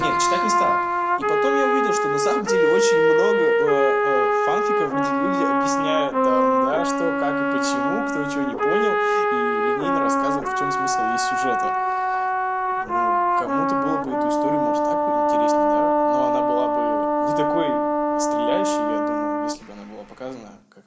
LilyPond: \new Staff \with { instrumentName = "trombone" } { \time 4/4 \tempo 4 = 98 f'2 gis'2 | ais'2 gis'2 | cis'2 c'4 cis'4~ | cis'2 gis'2 |
cis'4 fis'2.~ | fis'4 f'4 cis'4 d'4~ | d'1~ | d'1 | }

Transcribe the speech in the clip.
Нет, читать не стал. И потом я увидел, что на самом деле очень много э, э, фанфиков, где люди объясняют там, да, что, как и почему, кто чего не понял, и линейно рассказывают, в чем смысл весь сюжета. Ну, кому-то было бы эту историю, может, так бы интереснее, да? Но она была бы не такой стреляющей, я думаю, если бы она была показана, как